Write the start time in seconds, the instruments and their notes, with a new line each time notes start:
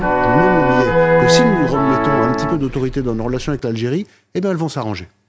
0.00 cello B2, trombone D4, oboe F#4 B4
0.85 cello E3, trombone B3, oboe G#4
1.72 cello A2, trombone C#4, oboe E4 A4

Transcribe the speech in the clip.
je vous mets mon billet, que si nous remettons un petit peu d'autorité dans nos relations avec l'Algérie, eh bien elles vont s'arranger.